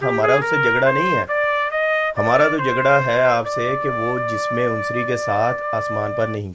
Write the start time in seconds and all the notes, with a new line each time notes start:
0.01 G4
0.23 G#4
0.41 A#4
0.84 C5
1.28 D5
1.70 D#5
2.15 D5
2.58 C5
3.44 D5